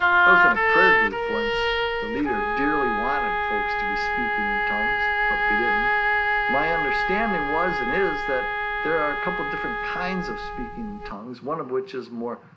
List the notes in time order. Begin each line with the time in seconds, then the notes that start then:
0.00 F4
0.54 A4
1.11 A#4
2.24 G#4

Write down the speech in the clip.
I was in a prayer group once. The leader dearly wanted folks to be speaking in tongues, but we didn't. My understanding was and is that there are a couple different kinds of speaking in tongues, one of which is more